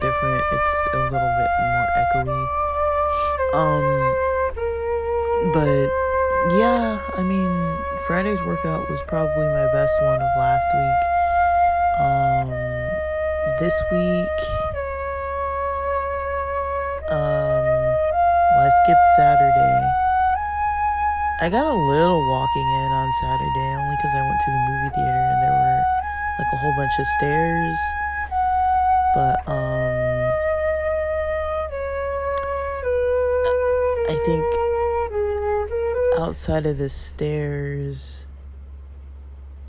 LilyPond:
\new Staff \with { instrumentName = "flute" } { \time 4/4 \tempo 4 = 53 d''4 f''4 d''4 c''4 | ais'4 c''4 cis''2 | dis''4 f''2 dis''4~ | dis''4 cis''2 dis''4 |
f''4. fis''8 gis''4 ais''4~ | ais''4 gis''4 fis''4 gis''4~ | gis''4 fis''4 dis''2 | cis''4 b'4 ais'4 gis'8 ais'16 b'16 | }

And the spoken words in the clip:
different. It's a little bit more echoey. Um, but yeah, I mean, Friday's workout was probably my best one of last week. Um, this week, um, well, I skipped Saturday. I got a little walking in on Saturday only because I went to the movie theater and there were like a whole bunch of stairs. But, um, I think outside of the stairs,